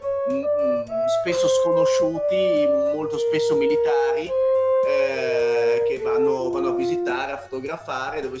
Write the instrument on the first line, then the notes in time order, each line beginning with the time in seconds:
horn
0.00 C#5
0.43 D5
0.87 E5
1.27 C5
2.14 D5
3.00 A#4
4.27 C5
5.12 A#4
5.98 A4
6.38 F4